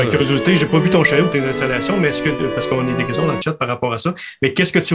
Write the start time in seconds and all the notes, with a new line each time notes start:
0.00 A3 E4 A4 C#5
0.34 G#3
0.69 F#3 F#4 D5
1.02 E3 A3
1.37 D3 B3 G#4 E5
1.73 C#3 C#4 A#4
2.04 B2 D4 B4 D5
2.42 D3 E4
2.59 F#4
2.75 E3 G4 C#5
3.08 F#3 F#4 A#4
3.28 E4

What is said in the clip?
Par curiosité, j'ai pas vu ton chalet ou tes installations, mais est-ce que, euh, parce qu'on a des questions dans le chat par rapport à ça, mais qu'est-ce que tu